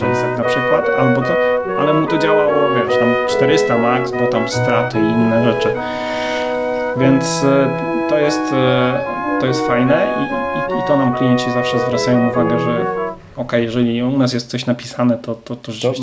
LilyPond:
<<
  \new Staff \with { instrumentName = "trumpet" } { \time 4/4 \tempo 4 = 146 b'4 dis''4 fis''4 dis''4 | cis''4 b'4 cis''4 dis''4 | e''2 dis''8 e''8 fis''4 | gis''2 fis''2~ |
fis''4 gis''2.~ | gis''2. fis''4 | gis''2 ais''4 dis''4~ | dis''4 e''8 dis''8 cis''2 | }
  \new Staff \with { instrumentName = "horn" } { \time 4/4 fis'4 b'4 cis''4 b'4 | ais'4 gis'4 fis'2 | gis'4 fis'2 b'4 | gis'8 a'8 b'2.~ |
b'1~ | b'4 cis''4. b'8 ais'4 | dis''4 cis''2 b'4~ | b'2. ais'4 | }
  \new Staff \with { instrumentName = "trombone" } { \time 4/4 dis'4 fis'2.~ | fis'8 e'8 dis'4 cis'4 b4~ | b4 cis'4 b8 cis'8 dis'4 | e'2 dis'2~ |
dis'4 e'2. | fis'2 f'4 fis'4~ | fis'4 f'4 fis'2~ | fis'4 e'8 fis'8 gis'4 fis'8 e'8 | }
  \new Staff \with { instrumentName = "tuba" } { \time 4/4 b,4 b4 ais4 b4 | fis4 gis4 ais4 b4 | gis4 ais4 b4 b,4 | e8 fis8 gis8 a8 b2~ |
b4 e2 e'4 | dis'4 cis'4. d'8 dis'8 cis'8 | b4 cis'4 fis4 b4~ | b8 ais8 gis8 fis8 e4 fis4 | }
>>